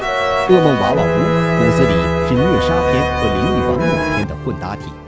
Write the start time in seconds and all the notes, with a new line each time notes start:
0.00 A#3 F#4 C#5 E5
0.48 B3 B4 D#5
0.93 E3 G#4 E5
2.35 B3 F#4 D#5
3.31 B2
3.75 E3 E4 G#5
3.97 D#3